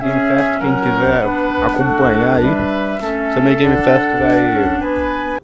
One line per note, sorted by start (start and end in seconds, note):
0.00 0.60 C#4
0.00 1.21 C#4
0.00 0.59 G#4
0.00 0.60 E5
0.59 1.20 F#3
0.59 1.19 A#4
0.59 2.40 F#5
1.21 1.81 B3
1.21 2.99 D4
1.21 1.78 B4
1.78 2.40 A3
1.78 2.38 F#4
2.40 3.00 G3
2.40 3.01 B4
2.40 3.63 E5
2.99 3.59 A3
2.99 3.59 C#4
2.99 4.80 A4
3.59 4.19 D3
3.59 5.39 D4
3.59 4.81 F#5
4.21 4.50 D4
4.50 4.79 C#4
4.80 5.39 B3
4.80 5.39 B4
4.80 5.39 G#5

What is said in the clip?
Game Fest, quem quiser acompanhar aí. Summer Game Fest vai